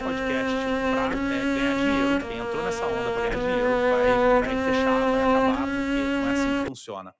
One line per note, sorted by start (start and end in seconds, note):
0.00 1.11 C4
1.13 2.20 C#4
2.20 3.31 A#3
3.33 4.44 B3
4.45 5.54 C4
5.54 6.65 C#4